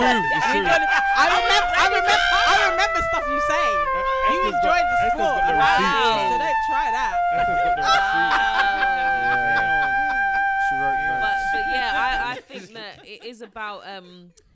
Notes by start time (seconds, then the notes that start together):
0.00 A5
0.63 G5
1.28 F5
2.57 E5
3.21 D5
3.85 C5
4.51 F5
5.17 G5
5.82 A5
7.11 F5
7.75 G5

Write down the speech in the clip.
true, it's true. enjoyed. I remember. I remember. I remember stuff you say. Uh, you enjoyed got- the sport. got the apparently, receipts, so though. don't try that. Esther's got the Wow. receipt. Yeah. Damn. She wrote Damn. notes. but but yeah, I, I think that it is about um